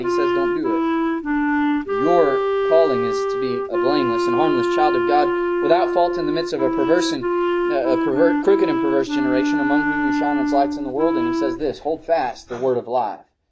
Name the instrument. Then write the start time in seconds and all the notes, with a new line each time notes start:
clarinet
0.00 F4
0.60 E4
1.21 D4
1.84 G4
3.70 F4
6.55 E4
7.18 F4
7.80 E4
8.12 D4
8.43 E4
9.05 D4
10.95 E4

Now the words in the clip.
He says, don't do it. Your calling is to be a blameless and harmless child of God without fault in the midst of a perverse and uh, a pervert, crooked and perverse generation among whom you shine as lights in the world. And he says this, hold fast the word of life